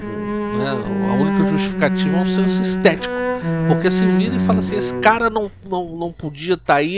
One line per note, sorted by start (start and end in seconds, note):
0.00 0.84 G#3
0.84 1.69 G3
1.69 2.97 F#3
2.98 3.41 B3
3.41 3.83 E3
3.83 4.25 F#3
4.25 4.67 F#2
4.67 5.10 B2